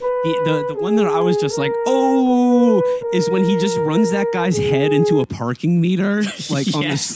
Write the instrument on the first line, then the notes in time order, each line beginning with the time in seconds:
horn
0.00 B4
0.75 G#4
1.50 A#4
2.26 B4
3.01 A#4
4.51 G#4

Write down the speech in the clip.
The, the the one that I was just like, oh, is when he just runs that guy's head into a parking meter, like on Yes.